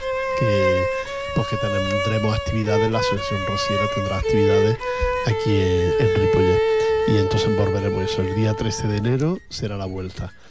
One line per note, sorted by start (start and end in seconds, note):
0.00 1.05 C5
1.05 2.64 C#5
2.65 2.91 A4
2.92 3.16 B4
3.16 4.22 C#5
4.22 4.75 A4
4.79 5.28 B4
5.28 9.13 A4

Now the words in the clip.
que pues que tendremos actividades la asociación rociera tendrá actividades aquí en, en Ripollet y entonces volveremos eso el día 13 de enero será la vuelta